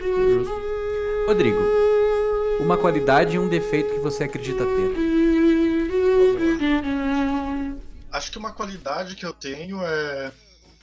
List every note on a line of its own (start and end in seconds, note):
0.00 0.46 F#4
0.46 4.46 G#4
4.46 4.93 F#4
4.95 5.89 E4
5.89 6.36 F#4
6.38 6.59 E4
6.59 6.82 D4
6.82 7.77 C#4